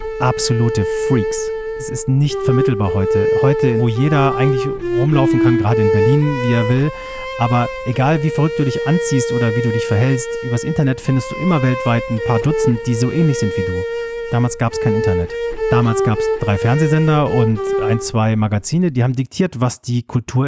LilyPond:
\new Staff \with { instrumentName = "viola" } { \time 4/4 \tempo 4 = 106 a'1 | g'4 a'2 g'4~ | g'8 f'8 e'4 a'4 b'4 | c''2 ais'2~ |
ais'2.~ ais'8 c''8~ | c''4. ais'8 a'8 ais'4.~ | ais'2 a'4 ais'8 a'8 | g'8 a'8 ais'4. a'8 g'4 | }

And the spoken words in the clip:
absolute Freaks es ist nicht vermittelbar heute. Heute, wo jeder eigentlich rumlaufen kann, gerade in Berlin, wie er will. Aber egal, wie verrückt du dich anziehst oder wie du dich verhältst, übers Internet findest du immer weltweit ein paar Dutzend, die so ähnlich sind wie du. Damals gab es kein Internet. Damals gab es drei Fernsehsender und ein, zwei Magazine, die haben diktiert, was die Kultur